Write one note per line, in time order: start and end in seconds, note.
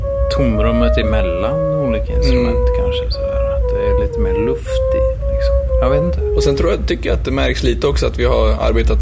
0.00 0.51 C#5
0.51 1.01 D#5
1.01 2.04 C#5
2.07 3.10 B4
3.11 3.60 C#5
3.60 4.09 B4
4.09 4.61 A#4
4.65 5.17 C5
5.19 5.67 C#5
5.67 6.17 C5
6.17 6.69 G#4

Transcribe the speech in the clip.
tomrummet emellan olika instrument kanske. Sådär. Att det är lite mer luft i. Liksom. Jag vet inte. Och sen tror jag, tycker jag att det märks lite också att vi har arbetat